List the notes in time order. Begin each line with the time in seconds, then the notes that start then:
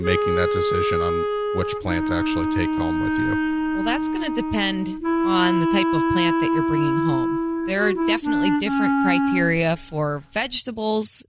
0.00 G#4
1.83 D#4
5.01 E4
7.75 F#4
7.94 E4
8.22 D4
8.62 C#4